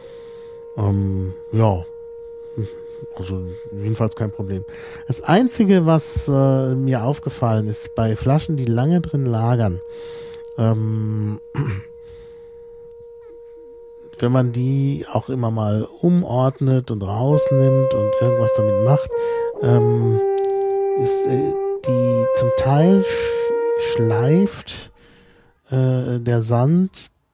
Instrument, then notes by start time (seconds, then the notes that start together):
horn
0.00 A#4
17.29 C5
19.09 A#4
19.56 G#4
20.00 G4
21.83 C5
22.75 A#4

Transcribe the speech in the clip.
ähm, ja, also jedenfalls kein Problem. Das Einzige, was äh, mir aufgefallen ist, bei Flaschen, die lange drin lagern, ähm, wenn man die auch immer mal umordnet und rausnimmt und irgendwas damit macht, ähm, ist äh, die zum Teil sch schleift äh, der Sand